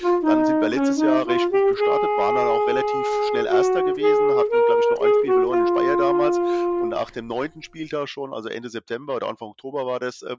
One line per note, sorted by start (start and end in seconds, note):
0.00 0.22 F4
0.22 0.72 D#4
0.72 0.97 C#4
0.97 1.22 D#4
1.25 1.50 F4
1.50 1.75 G4
1.76 3.47 G#4
3.47 3.97 F#4
3.99 4.48 G#4
4.48 4.98 A#4
4.99 5.24 G#4
5.24 5.48 F#4
5.48 6.98 F4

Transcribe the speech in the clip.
Dann sind wir letztes Jahr recht gut gestartet, waren dann auch relativ schnell Erster gewesen, hatten, glaube ich, nur ein Spiel verloren in Speyer damals und nach dem neunten Spieltag schon, also Ende September oder Anfang Oktober war das, äh,